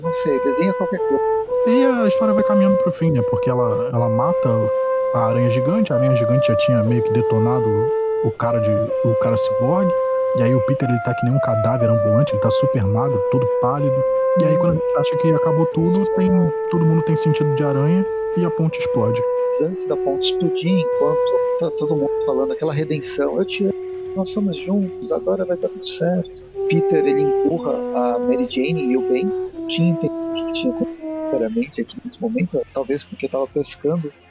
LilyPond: \new Staff \with { instrumentName = "horn" } { \time 4/4 \tempo 4 = 61 b'4 a'8 b'8 c''4 b'4 | c''2 d''4 a'4~ | a'8 d''8 c''2 f''8 e''8 | d''8 c''8 b'4 c''4 b'4 |
a'2. b'4 | fis'4 b'4 a'4 fis'4~ | fis'2. g'4 | b4 fis'4 e'4. dis'8 | }